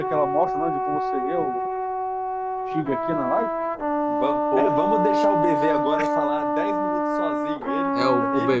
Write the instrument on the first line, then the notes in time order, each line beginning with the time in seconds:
trombone
0.00 F#4
2.85 E4
3.79 D4
7.65 C#4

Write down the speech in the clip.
aquela mostra não, de como seria o Tigre aqui na live? Vamos, é, vamos deixar o BV agora falar 10 minutos sozinho. Ele, é, o, ele